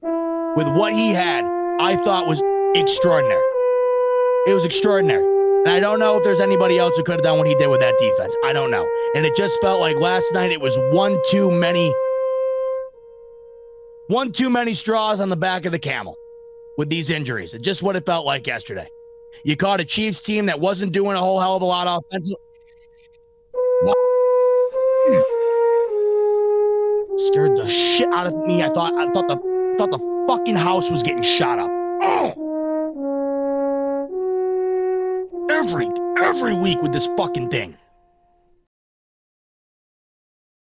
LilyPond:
\new Staff \with { instrumentName = "horn" } { \time 4/4 \tempo 4 = 51 e'4 f'4 g'8 c''8 b'4 | g'4 b'4 c''4 ais'4~ | ais'4 c''2 ais'4~ | ais'1~ |
ais'1 | b'4 c''8 ais'8 gis'4 g'8 f'8 | dis'8 f'8 fis'8 f'2 dis'8 | cis'4 fis'4 f'2 | }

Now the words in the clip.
with what he had, I thought was extraordinary. It was extraordinary. And I don't know if there's anybody else who could have done what he did with that defense. I don't know. And it just felt like last night it was one too many one too many straws on the back of the camel with these injuries. It's just what it felt like yesterday. You caught a Chiefs team that wasn't doing a whole hell of a lot offensively. Scared the shit out of me. I thought I thought the I thought the fucking house was getting shot up. Oh. Every every week with this fucking thing.